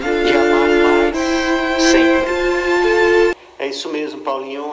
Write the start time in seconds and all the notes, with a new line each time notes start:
0.00 D4 F4 A4 F5
1.12 E4 C5 G5
2.24 F4 A5
2.82 A4